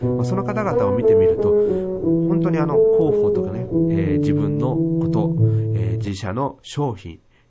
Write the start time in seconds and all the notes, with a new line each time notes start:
0.01 B2
0.70 B3
1.01 A3
1.37 G#3
1.67 F#3
2.02 E3
2.71 A3
3.05 G#3
3.33 F#3
3.71 E3
4.04 D3
4.71 E3
5.37 A2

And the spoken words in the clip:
まあ、その方々を見てみると、本当にあの、広報とかね、えー、自分のこと、えー、自社の商品、